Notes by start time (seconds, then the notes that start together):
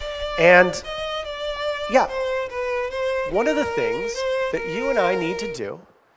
0.00 D5
0.84 D#5
1.24 D5
2.07 C5
2.50 B4
2.90 C5
3.33 A#4
4.14 C5
4.52 A#4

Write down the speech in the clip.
And yeah, one of the things that you and I need to do